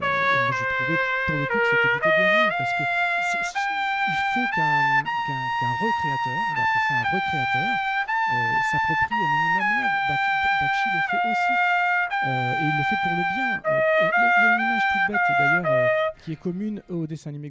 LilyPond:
\new Staff \with { instrumentName = "trumpet" } { \time 4/4 \tempo 4 = 119 cis''4 c''2 ais'4 | dis''4 f''2 g''4~ | g''4 a''4 ais''2~ | ais''4 a''4 g''2 |
a''2 ais''4 gis''8 g''8~ | g''2 f''2 | g''2. dis''4 | f''4 g''4 f''4 dis''4 | }